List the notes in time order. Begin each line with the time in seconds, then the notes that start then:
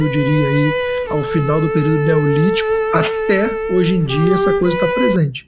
0.00 B4
1.06 A4
4.08 G4
4.64 B4